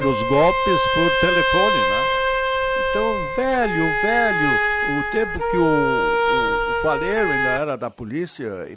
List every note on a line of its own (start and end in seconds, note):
0.00 3.58 C5
3.60 5.39 G#4
5.39 7.14 A#4
7.14 7.59 G#4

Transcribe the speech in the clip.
Dos golpes por telefone, né? É. Então, velho, velho, o tempo que o, o, o Faleiro ainda era da polícia e